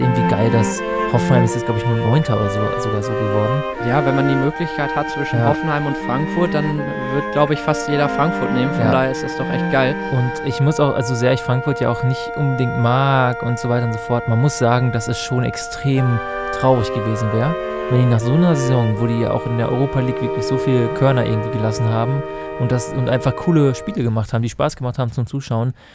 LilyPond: <<
  \new Staff \with { instrumentName = "clarinet" } { \time 4/4 \tempo 4 = 80 c''2 d''2 | dis''4 f''4 g''2 | ais''4 gis''4 f''2 | g''2 f''2~ |
f''1~ | f''4~ f''16 g''4 dis''4.~ dis''16~ | dis''16 d''4 dis''2~ dis''8.~ | dis''1 | }
  \new Staff \with { instrumentName = "flute" } { \time 4/4 a'8 ais'8 c''8 a'8 ais'4 d''4 | c''4 ais'2.~ | ais'4 c''4 ais'2~ | ais'1~ |
ais'1~ | ais'4~ ais'16 d''4 c''4.~ c''16~ | c''16 ais'2.~ ais'8.~ | ais'1 | }
  \new Staff \with { instrumentName = "viola" } { \time 4/4 c'4 f'2 g'4~ | g'4 f'4 dis'2~ | dis'2 d'8 c'8 d'4 | dis'2 d'2~ |
d'1~ | d'4~ d'16 g'2 fis'8.~ | fis'16 f'4 g'2~ g'8.~ | g'1 | }
  \new Staff \with { instrumentName = "cello" } { \time 4/4 f8 g8 a8 f8 ais4 b4 | c'4 d'4 dis'2 | g4 gis4 ais8 gis8 g8 f8 | dis8 f8 g8 dis8 ais2~ |
ais1~ | ais4~ ais16 b4 c'8 ais8 a8.~ | a16 ais4 dis2~ dis8.~ | dis1 | }
>>